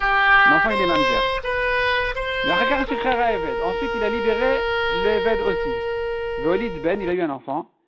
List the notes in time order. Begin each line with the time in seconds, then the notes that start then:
0.00 G4
0.69 C5
1.43 B4
2.15 C5
2.87 A#4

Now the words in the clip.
l'enfant il est Mamzer. Mais Eved. Ensuite il a libéré le Eved aussi. Volid Ben, il a eu un enfant.